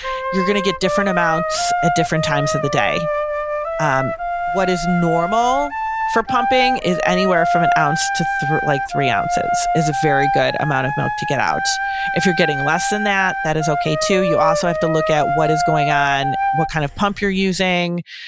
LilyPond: \new Staff \with { instrumentName = "flute" } { \time 4/4 \tempo 4 = 115 c''4. d''8 dis''4 f''4 | dis''4 d''2 e''4 | f''2. a''4 | g''4 dis''4 f''4 g''4~ |
g''4 f''2 g''4 | gis''2 g''2~ | g''2 f''8 dis''8 d''4 | dis''4 f''2 g''4 | }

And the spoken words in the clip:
You're going to get different amounts at different times of the day. Um, what is normal for pumping is anywhere from an ounce to th- like three ounces is a very good amount of milk to get out. If you're getting less than that, that is okay too. You also have to look at what is going on, what kind of pump you're using.